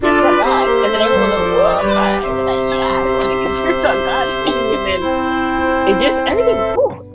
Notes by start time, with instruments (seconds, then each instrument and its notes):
0.01 bassoon D4, clarinet F4, oboe A4, flute D5
0.23 oboe B4
0.42 bassoon C4, clarinet G4, oboe C5, flute E5
0.65 bassoon A#3
0.90 bassoon A3, clarinet A4
1.13 bassoon G3
1.33 bassoon F3, flute D5
1.77 bassoon G3, clarinet G4, oboe B4
2.22 bassoon C3, oboe C5, flute E5
4.98 bassoon C4, clarinet E4, flute G5
6.32 clarinet A4, flute E5